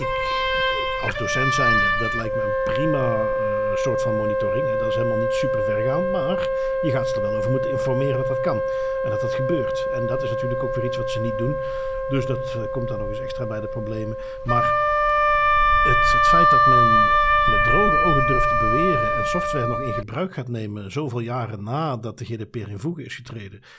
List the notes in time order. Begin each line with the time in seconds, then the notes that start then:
0.00 C5
1.14 D5
2.23 C5
14.47 D5